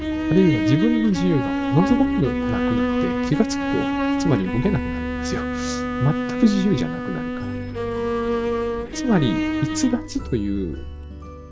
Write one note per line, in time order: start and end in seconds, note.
0.00 1.11 D#4
1.13 2.23 C#4
2.23 3.32 B3
3.32 4.43 C#4
4.45 7.75 B3
7.75 8.86 A#3
8.92 10.04 D#4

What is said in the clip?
あるいは自分の自由がものすごくなくなって気がつくと、つまり動けなくなるんですよ。全く自由じゃなくなるから。つまり、逸脱という